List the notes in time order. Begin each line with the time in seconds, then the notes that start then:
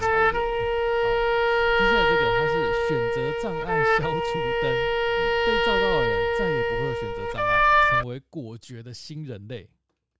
0.00 A4
0.33 A#4
3.67 A4
4.01 A#4
7.36 D5